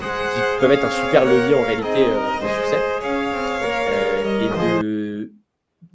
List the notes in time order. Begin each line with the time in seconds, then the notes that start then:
0.00 G#3 G#4 C5 F#5
0.58 C#4 C#5 F5
0.89 C4
1.20 A#3 A#4 F#5
1.51 F5
1.80 C4 D#4 G#4 D#5
2.13 A#4
2.40 G#3 G#4 C5
3.00 C#4 C#5 F5
3.31 C4
3.62 A#3 A#4
3.95 G#3
4.20 G3 D#5
4.54 F3 G#4 C5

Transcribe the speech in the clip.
qui peuvent être un super levier en réalité de succès. et de